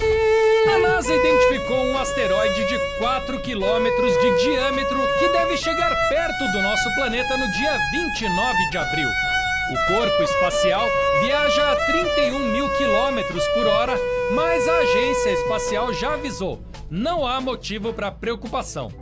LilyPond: \new Staff \with { instrumentName = "violin" } { \time 4/4 \tempo 4 = 117 a'2 b'4 cis''4~ | cis''2. b'4~ | b'4 cis''2 e''4 | fis''2 gis''2 |
a''4 fis''2 e''8 d''8 | cis''8 d''8 cis''4 d''4 e''8 d''8 | cis''2 d''4 b'4~ | b'1 | }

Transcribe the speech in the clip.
A NASA identificou um asteroide de 4 quilômetros de diâmetro que deve chegar perto do nosso planeta no dia 29 de abril. O corpo espacial viaja a 31 mil quilômetros por hora, mas a agência espacial já avisou: não há motivo para preocupação.